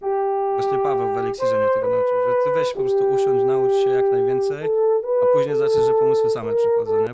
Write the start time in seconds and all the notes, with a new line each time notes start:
0.01 G4
1.38 C5
1.82 B4
2.75 G4
4.61 A4
5.03 B4
5.47 A4
6.41 A#4
6.86 A4